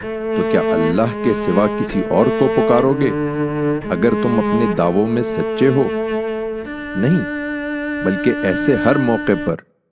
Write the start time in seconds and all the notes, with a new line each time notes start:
0.02 A3
0.94 G#3
1.91 A3
2.86 D3
3.83 G#3
4.76 A3
6.65 D4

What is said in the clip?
تو کیا اللہ کے سوا کسی اور کو پکارو گے؟ اگر تم اپنے دعووں میں سچے ہو۔ نہیں، بلکہ ایسے ہر موقع پر